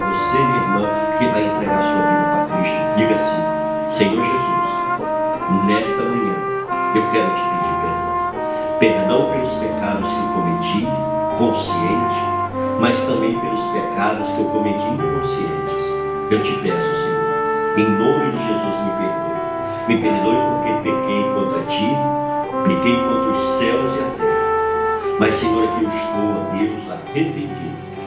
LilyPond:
\new Staff \with { instrumentName = "trombone" } { \time 4/4 \tempo 4 = 72 f'4 dis'4 d'4 dis'4~ | dis'4 f'4 dis'8 f'8 g'4 | f'2 dis'2 | f'4 dis'4 f'4 c'4 |
f'4 d'4 g'2 | a'2 e'2 | d'4 c'4 d'4 c'4~ | c'4 a'4 g'8 f'8 e'4 | }